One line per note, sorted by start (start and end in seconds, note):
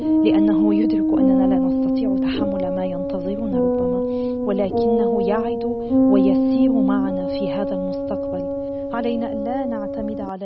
0.00 1.16 D#4
1.16 2.34 C4
2.37 3.51 C#4
3.51 4.68 B3
4.72 5.89 A#3
5.89 7.03 C4
7.03 10.27 C#4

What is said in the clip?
لأنه يدرك أننا لا نستطيع تحمل ما ينتظرنا ربما ولكنه يعد ويسير معنا في هذا المستقبل. علينا أن لا نعتمد على